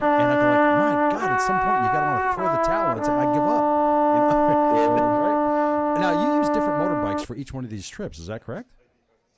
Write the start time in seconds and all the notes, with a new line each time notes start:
0.00 D4
1.19 F#4
2.37 E4
2.97 D4